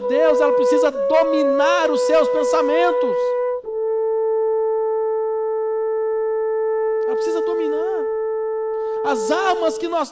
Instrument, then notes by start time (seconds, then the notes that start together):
horn
0.00 B4
0.91 C#5
1.81 B4
3.64 A4